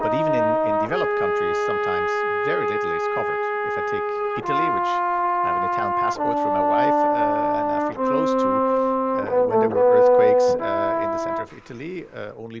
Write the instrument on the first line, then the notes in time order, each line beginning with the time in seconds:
trombone
0.00 D#4
0.89 G#4
4.42 F4
6.17 D4
7.94 C4
9.28 B3
9.48 A3
9.70 B3
10.58 E4